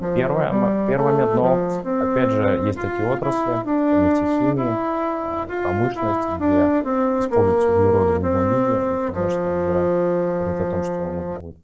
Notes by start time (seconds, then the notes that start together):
0.00 F3
0.50 G3
0.95 A3
1.40 F3
1.83 C4
2.75 F4
3.21 E4
3.64 D4
4.56 E4
5.48 F4
5.95 E4
6.39 D4
6.83 C4
7.30 A#3
8.21 C4
9.12 F3